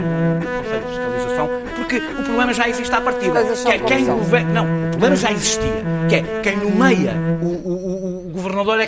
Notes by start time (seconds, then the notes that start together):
0.00 E3
0.43 B3
0.64 A3
0.82 B3
1.70 E4
1.90 D#4
2.11 C#4
2.50 B3
3.79 B2
4.16 E3
4.99 F#3
5.20 G#3
5.43 A3
5.83 E3
6.25 A3
6.47 G#3
6.67 F#3
7.10 E3